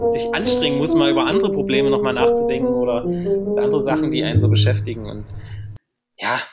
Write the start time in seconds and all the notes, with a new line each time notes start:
0.00 A#3
0.44 B3
0.88 E4
1.29 G3
1.71 G#3
2.18 A#3
2.60 B3
3.03 F3
3.24 G3
3.45 G#3
3.86 D#3
4.33 G#2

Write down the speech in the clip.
sich anstrengen muss, mal über andere Probleme nochmal nachzudenken oder andere Sachen, die einen so beschäftigen. Und ja,